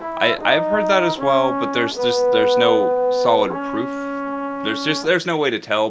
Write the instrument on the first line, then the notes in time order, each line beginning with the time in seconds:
trombone
0.00 E4
0.39 D#4
1.17 C#4
1.94 B3
3.51 C#4